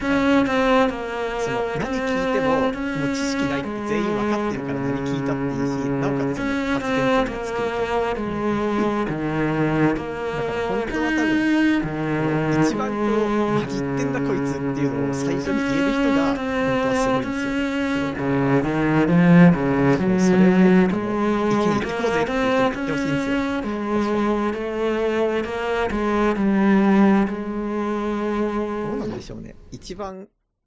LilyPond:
\new Staff \with { instrumentName = "cello" } { \time 4/4 \tempo 4 = 66 cis'8 c'8 ais4 c'4 cis'4 | gis4 cis2 cis'8 c'8 | ais4 gis4 dis4 ais4 | dis'4 dis4 gis4 cis4~ |
cis4 cis'4 c'4 cis'4 | cis8 dis8 f8 cis8 fis4 gis4 | ais8 c'8 cis'4 gis4 a4 | ais8 gis8 g4 gis2 | }